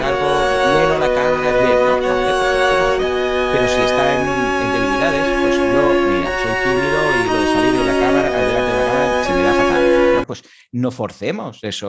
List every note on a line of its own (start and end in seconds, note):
0.00 1.01 A#3
0.00 5.24 F#4
0.00 0.98 C#5
0.00 1.00 F#5
0.98 2.26 B3
0.98 1.98 B4
0.98 2.00 D#5
2.00 2.99 C#5
2.00 3.00 F#5
2.26 3.01 A#3
2.99 4.26 B3
2.99 4.24 D#5
2.99 6.24 G#5
4.24 6.26 C#4
4.24 7.24 C#5
5.24 6.24 F4
6.24 9.24 F#4
6.24 6.76 F#4
6.24 8.24 A#5
6.76 7.26 F4
7.26 7.76 D#4
7.26 9.25 D#5
7.76 8.26 C#4
8.26 9.26 B3
8.26 10.24 G#5
9.25 10.24 C#4
9.25 10.24 F4
9.25 9.74 C#5
9.74 10.24 B4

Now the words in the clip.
algo, lleno la cámara bien, ¿no? Vale, perfecto, pues apunta. Pero si está en, en, debilidades, pues yo, mira, soy tímido y lo de salir en la cámara, delante de una cámara, se me da fatal. Bueno, pues no forcemos eso.